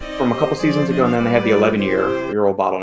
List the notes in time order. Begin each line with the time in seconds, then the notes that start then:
0.00 C4 D#4 D5 D#5
0.29 G4 C5
0.58 F3 G#4 D5
0.87 D4 D#5
1.05 F5
1.16 G3 G4 B4 D5
1.48 F4
1.75 C3 E4 G4 C5